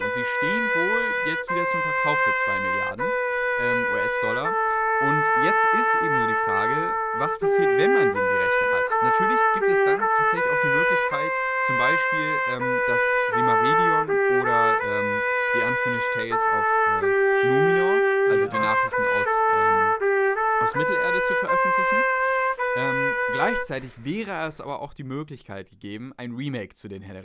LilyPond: \new Staff \with { instrumentName = "trumpet" } { \time 4/4 \tempo 4 = 81 b'2 c''2 | b'2 a'2~ | a'2 g'4 b'4 | a'4 g'8 a'8 b'4 c''4~ |
c''4 b'4 a'4 g'8 a'8 | b'2 a'4 g'4~ | g'4 c''8 b'8 a'4 g'8 a'8 | b'4 c''4. b'4. | }